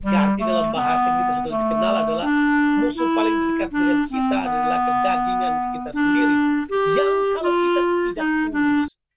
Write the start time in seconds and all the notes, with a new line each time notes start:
0.03 G3
0.38 A3
0.75 B3
1.49 A3
2.22 D4
2.95 E4
3.71 D4
4.09 C4
4.42 B3
5.93 D4
6.68 G4
7.40 F4
8.15 D#4
8.50 D4